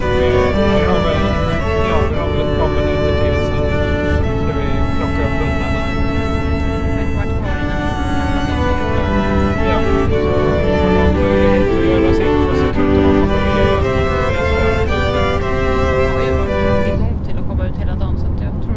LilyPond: <<
  \new Staff \with { instrumentName = "violin" } { \time 4/4 \tempo 4 = 113 d''2 e''2 | d''1 | e''1~ | e''2 fis''2~ |
fis''4 e''2 d''4~ | d''4 b'4 a'2 | g'4 d''4 e''4 f''4 | g''8 f''8 e''2 d''4 | }
  \new Staff \with { instrumentName = "violin" } { \time 4/4 b'8 cis''8 d''2 cis''4 | a'1~ | a'1~ | a'1 |
b'2 a'8 g'8 fis'4 | a'4 g'2 fis'4 | d'4 b'4 c''2 | d''4 c''2 b'4 | }
  \new Staff \with { instrumentName = "viola" } { \time 4/4 fis'4 a'4 b'4 a'8 g'8 | fis'1 | cis'1~ | cis'2 d'2~ |
d'2 cis'4 a4 | d'2 e'4 d'8 c'8 | b4 g'2 a'4 | g'2.~ g'8. f'16 | }
  \new Staff \with { instrumentName = "cello" } { \time 4/4 b4 g8 fis8 g8 e8 a4 | d2. d'4 | a1~ | a2 d'4 cis'4 |
b8 a8 g4 a4 d4 | fis4 g4 c4 d4 | g2 c'8 b8 a4 | b4 c'4 c4 g4 | }
>>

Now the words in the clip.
vi, har vi har väl ja, vi har väl ett par minuter till sen ska vi plocka upp hundarna. Kvart kvar innan vi kan plocka upp dem från dagiset. Ja, så har de möjlighet att göra sitt fast jag tror inte de kommer vilja göra något för det är så varmt ute. De har ju varit, haft tillgång till att komma ut hela dagen så jag tror